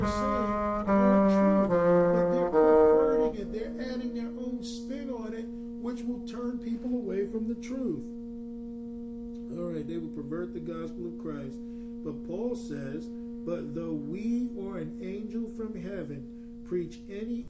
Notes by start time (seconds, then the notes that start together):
0.01 G#3
0.86 G3
1.68 F3
2.51 D#3
3.31 A#3